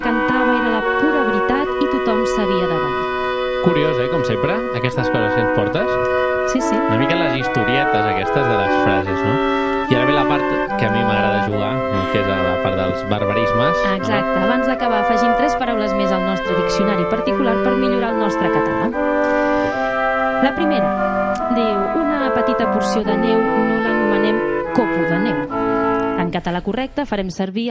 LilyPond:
<<
  \new Staff \with { instrumentName = "flute" } { \time 4/4 \tempo 4 = 73 b'4 cis''4 dis''2~ | dis''2 b'4 dis''4 | e''4 fis''4 g''4 a''4~ | a''4 g''4 e''2 |
d''4 e''4 f''4 e''4 | d''2 c''4 d''4 | e''4 d''4 e''4 c''4 | a'4 b'2 a'4 | }
  \new Staff \with { instrumentName = "oboe" } { \time 4/4 fis'2 b'2~ | b'2 fis'4 b'4 | a'8 gis'8 fis'4 b'4 e''4 | d''8 c''8 b'4 c''2 |
d''4 c''4 d''4 c''4~ | c''4 b'4 a'4 g'4~ | g'4. f'8 e'2 | a'2 gis'4 e'4 | }
  \new Staff \with { instrumentName = "clarinet" } { \time 4/4 dis'4 fis'2.~ | fis'2 dis'4 fis'4 | e'4 b'8 a'8 gis'8 fis'8 g'4 | fis'4 g'2.~ |
g'1 | a'4 g'4 e'4 d'4 | c'4 b2 a8 b8 | c'4 f'4 e'8 d'8 cis'4 | }
  \new Staff \with { instrumentName = "bassoon" } { \time 4/4 b4 ais4 b2~ | b1 | cis'4 dis'4 e'8 d'8 cis'4 | d'4 g4 c'2 |
b4 c'4 b4 c'4 | f4 g4 a4 b4 | c'4 g4 gis4 a8 g8 | f8 e8 d4 e4 a,4 | }
>>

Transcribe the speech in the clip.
cantava era la pura veritat i tothom sabia de venir. Curiós, eh, com sempre, aquestes coses que ens portes. Sí, sí. Una mica les historietes aquestes de les frases, no? I ara ve la part que a mi m'agrada jugar, no? que és la part dels barbarismes. Exacte. Abans d'acabar, afegim tres paraules més al nostre diccionari particular per millorar el nostre català. La primera diu una petita porció de neu no l'anomenem copo de neu. En català correcte farem servir